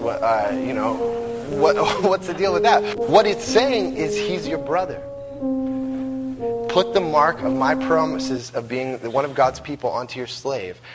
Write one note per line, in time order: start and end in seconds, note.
0.00 0.48 C#4
0.48 0.97 C4
0.97 1.46 A#3
1.49 1.95 G#3
1.95 2.45 F#3
2.45 2.94 G#3
2.96 3.45 A#3
3.47 3.94 C4
3.94 4.43 G#3
4.44 5.39 C#4
5.39 6.38 C4
6.39 7.38 A#3
7.40 8.37 C4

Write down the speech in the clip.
What, uh, you know, what, what's the deal with that? What it's saying is he's your brother. Put the mark of my promises of being one of God's people onto your slave.